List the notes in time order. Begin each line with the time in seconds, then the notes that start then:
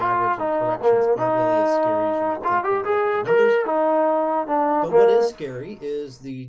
0.00 F4
0.38 D#4
0.81 A#3
1.18 D#4
2.44 F4
2.63 G4
2.84 G#4
3.26 A#4
3.65 D#4
4.47 D4
4.90 A#3